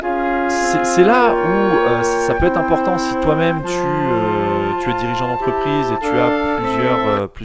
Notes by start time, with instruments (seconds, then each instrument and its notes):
0.00 bassoon C#4, clarinet F4, oboe G#4, flute F5
0.59 bassoon C4
1.19 bassoon A#3, oboe C#5, flute G5
2.41 bassoon C4, clarinet E4, oboe C5
3.62 bassoon F3, clarinet F4, flute A5
4.77 bassoon F4
5.38 bassoon E4, clarinet G4
6.00 bassoon D4, clarinet A4, oboe F5
6.60 bassoon C4, oboe E5